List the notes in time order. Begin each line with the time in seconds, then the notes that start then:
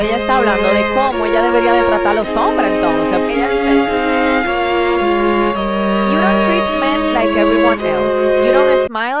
0.00 G#3 G#4 C5 D#5
1.10 A#3 F4 A#4 C#5
2.22 C4 D#4 G#4 D#5
3.31 C#4 F5
3.87 C4 D#4
4.43 A#3 F4 C#5
5.00 G#3
5.54 G3 A#4 D#5
6.67 G#3 D#4
7.20 E4 C#5
7.78 F#4 C5 D#5